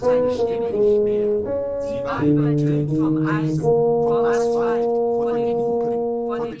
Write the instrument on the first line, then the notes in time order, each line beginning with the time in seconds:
tuba
0.02 B3
0.37 A#3
0.72 G#3
1.45 C#4
2.18 D3
2.87 D#3
3.62 A#3